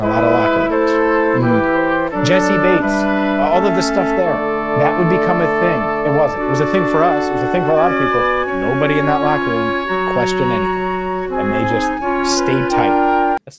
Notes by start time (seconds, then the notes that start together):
0.00 G#3 E4 B4 E5
0.67 A3 A4 C5
1.41 E3 G4 B4
1.74 C5
2.10 F#3 D4 A4 D5
2.80 G3 B4 E5
3.49 A3 C#4 A4
4.22 D3 A3 D5
6.35 D4 F#4
7.04 F#5
7.74 C#4 D5 G#5
8.10 B3
8.45 C#4 C#5
9.18 F4
9.85 F#3 F#4 A#5
11.27 C4 G#4 G#5
11.64 D#4
12.00 C#4 F4 C#5
12.36 B4
12.69 D4 A#4 G5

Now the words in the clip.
a lot of locker rooms. Mm-hmm. Jessie Bates, all of the stuff there. That would become a thing. It wasn't. It was a thing for us. It was a thing for a lot of people. Nobody in that locker room questioned anything, and they just stayed tight. That's